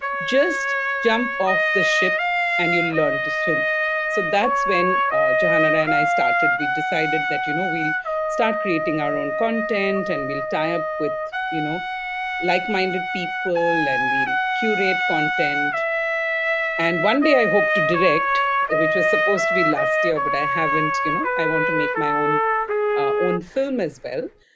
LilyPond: \new Staff \with { instrumentName = "trumpet" } { \time 4/4 \tempo 4 = 82 cis''2 dis''4 f''4 | dis''2 cis''4 dis''4 | f''4 fis''2 dis''4~ | dis''2.~ dis''8 fis''8~ |
fis''2~ fis''8 gis''4 fis''8~ | fis''4. e''2 dis''8~ | dis''8 cis''4 dis''4 e''8 dis''8 cis''8~ | cis''4 b'4 a'4 gis'4 | }